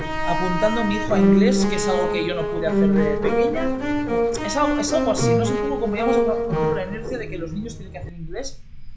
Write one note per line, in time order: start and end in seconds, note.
0.00 1.09 D#4
1.10 1.62 G3
1.62 2.70 G#3
2.70 2.97 G3
2.97 3.24 G#3
3.28 3.54 A#3
3.54 3.80 C4
3.80 4.07 D4
4.07 4.34 A#3
4.37 4.61 D#4
4.61 4.88 D4
4.89 5.17 C4
5.18 5.44 A#3
5.44 5.97 G#3
5.97 6.51 A#3
6.51 7.05 D#3